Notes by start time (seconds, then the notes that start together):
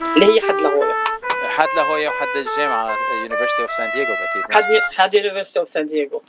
0.00 E4
0.41 G4
0.79 A4
1.22 B4
1.63 C5
2.06 B4
2.45 A4
2.87 C5
3.30 D5
3.67 E5
4.51 F5